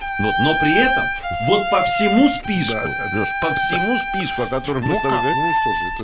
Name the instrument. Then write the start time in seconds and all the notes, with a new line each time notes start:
violin
0.00 G5
1.22 F5
2.43 G5
4.82 A5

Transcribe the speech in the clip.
Вот. Но при этом вот по всему списку, да, Лёш, по всему списку, о котором мы ну с тобой говорим. Ну что же, то